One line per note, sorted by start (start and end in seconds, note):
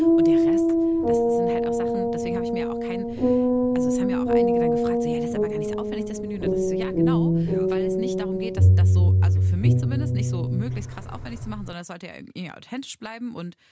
0.00 1.03 E4
1.03 3.17 A#3
3.20 4.26 B3
4.26 5.33 A#3
5.33 6.40 G#3
6.44 6.94 F#3
6.94 7.47 E3
7.49 8.56 F#3
8.56 9.63 F#2
9.63 10.70 B2